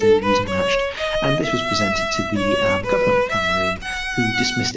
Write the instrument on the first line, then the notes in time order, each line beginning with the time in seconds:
violin
0.00 A4
0.21 B4
0.47 C#5
0.97 D#5
1.43 E5
2.35 C#5
2.83 B4
3.29 E5
3.81 F#5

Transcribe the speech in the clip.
they were using matched, and this was presented to the um, government of Cameroon, who dismissed